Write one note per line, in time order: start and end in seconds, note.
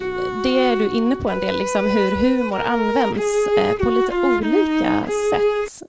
0.00 1.25 F#4
1.27 2.51 B4
2.51 3.14 A#4
3.17 3.79 G#4
3.79 4.11 F#4
4.11 4.42 F4
4.42 5.05 D#4
5.06 5.68 G#4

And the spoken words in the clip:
det är du inne på en del, liksom, hur humor används eh, på lite olika sätt.